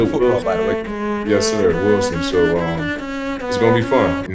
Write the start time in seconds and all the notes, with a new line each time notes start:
0.00 C#4
0.22 B3
0.42 A3
0.86 G#3
1.26 A3
1.73 B3
2.13 C#4
2.34 D4
2.59 E4
2.78 D4
2.99 C#4
3.40 B3
3.82 C#4